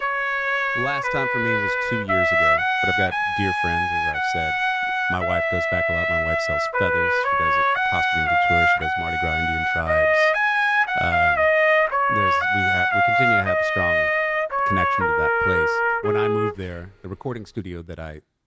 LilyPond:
\new Staff \with { instrumentName = "trumpet" } { \time 4/4 \tempo 4 = 116 cis''2 b'2 | e''4 fis''4 gis''2 | fis''2 e''2~ | e''4 b'4 cis''4 fis''4 |
f''4 fis''2 dis''4 | gis''4 fis''8 f''8 dis''4 cis''4 | fis''4 f''4 dis''2 | cis''4 ais'2 gis'4 | }